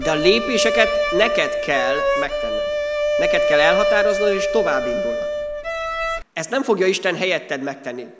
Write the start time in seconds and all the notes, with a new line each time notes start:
0.01 D5
1.71 C#5
2.28 D5
5.63 E5